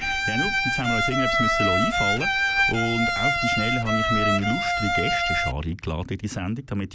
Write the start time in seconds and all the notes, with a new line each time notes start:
0.00 G5
0.84 F5
1.10 E5
1.91 F5
2.20 G5
2.73 F5
3.86 E5
4.41 F5